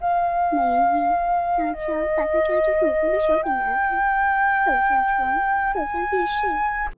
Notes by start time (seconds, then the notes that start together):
0.00 F5
1.73 D#5
3.42 G5
5.73 G#5